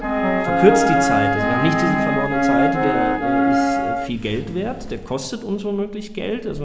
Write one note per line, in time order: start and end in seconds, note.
0.00 0.21 G#3
0.00 0.45 C4
0.00 4.13 G#4
0.00 0.44 D#5
0.21 0.44 F#3
0.44 0.65 F3
0.44 1.36 C#4
0.44 1.35 F5
0.65 0.88 D#3
0.91 1.36 C#3
1.35 2.28 G#3
1.35 2.28 C4
1.35 2.27 D#5
2.29 2.72 C#4
2.29 2.75 C#4
2.29 2.73 F5
2.72 3.18 C4
2.72 3.20 D#4
2.72 3.19 F#5
3.19 4.11 C#4
3.19 4.12 C#4
3.19 4.11 F5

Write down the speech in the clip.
verkürzt die Zeit. Also wir haben nicht diese mhm. verlorene Zeit, der äh, ist äh, viel Geld wert, der kostet uns womöglich Geld, also